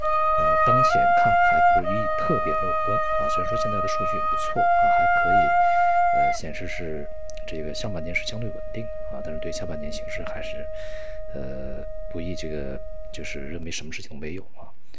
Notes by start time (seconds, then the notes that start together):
0.00 D#5
0.90 F5
1.82 D#5
4.55 F5
6.36 D#5